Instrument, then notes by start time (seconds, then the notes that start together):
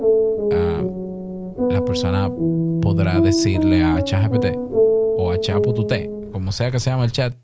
tuba
0.00 A3
0.37 G#3
0.77 F#3
1.58 B3
2.36 E3
3.12 E4
3.53 D#4
3.92 C#4
4.30 B3
4.72 A3
5.49 G#3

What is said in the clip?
uh, la persona podrá decirle a ChatGPT, o a Chapo Tuté, como sea que se llama el chat